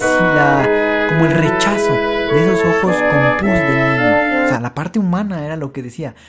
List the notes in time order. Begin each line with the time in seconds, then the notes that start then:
0.00 B3 D#4 F#4 B4
0.57 G#3 G#4
1.12 E3 E4
1.43 F#3 A4
1.70 G#3 B4
2.27 A3 C#5
2.57 A4
2.84 B3 D4 G#4 D5
3.42 C#4 E4 A4 E5
3.97 D4 F5
4.29 C4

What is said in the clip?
la como el rechazo de esos ojos con pus del niño. O sea, la parte humana era lo que decía.